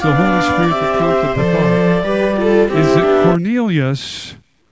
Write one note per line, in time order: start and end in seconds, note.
0.00 0.68 B3
0.00 0.69 D4
0.00 1.00 D5
0.00 0.67 F5
0.68 1.35 C4
0.68 1.37 G4
0.68 1.35 E5
1.02 2.02 C5
1.35 2.03 F3
1.35 2.02 A4
1.35 2.68 D5
2.02 2.68 G3
2.02 2.35 G4
2.02 2.37 B4
2.36 2.70 F4
2.36 2.69 A4
2.68 3.01 C4
2.68 3.00 E4
2.68 3.35 G4
2.68 3.36 E5
3.00 3.36 B3
3.00 3.34 D4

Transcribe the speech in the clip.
the Holy Spirit that prompted the thought is that Cornelius